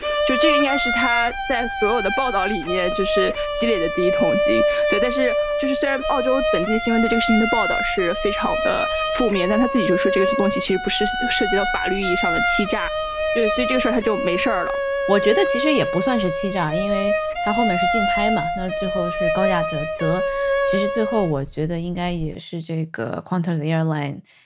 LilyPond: \new Staff \with { instrumentName = "violin" } { \time 4/4 \tempo 4 = 90 d''4 f''4 g''2 | dis''4 d''2.~ | d''4 dis''4 f''2 | dis''2 cis''2 |
fis''2 f''4 dis''4~ | dis''4 cis''2.~ | cis''4 dis''4 f''2 | dis''2 cis''2 | }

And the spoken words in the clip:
就这个应该是他在所有的报道里面就是积累的第一桶金。对，但是就是虽然澳洲本地的新闻对这个事情的报道是非常的负面，但他自己就说这个东西其实不是涉及到法律意义上的欺诈。对，所以这个事儿他就没事儿了。我觉得其实也不算是欺诈，因为他后面是竞拍嘛，那最后是高价者得。其实最后我觉得应该也是这个 Quantas Airline。